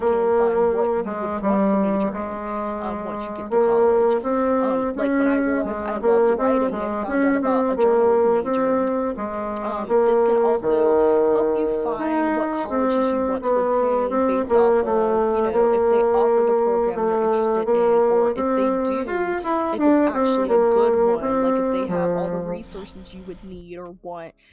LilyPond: \new Staff \with { instrumentName = "bassoon" } { \time 4/4 \tempo 4 = 85 ais4. gis8 g4 gis4~ | gis4 ais4 c'4 cis'4 | gis8 ais8 c'8 gis8 cis'8 c'8 ais4 | c'4 gis4 ais4 dis4~ |
dis4 dis'4 c'4 b4 | c'8 ais8 a4 ais2 | a4 ais4 c'4 f'8 e'8 | d'8 c'8 ais4 c'4 f4 | }